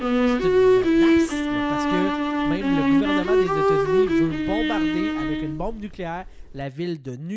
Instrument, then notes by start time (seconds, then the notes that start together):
viola
0.00 B3
0.39 F#4
0.84 E4
1.30 D4
2.60 C#4
3.04 D4
3.24 F#4
3.46 G4
3.85 F#4
4.08 E4
4.31 D#4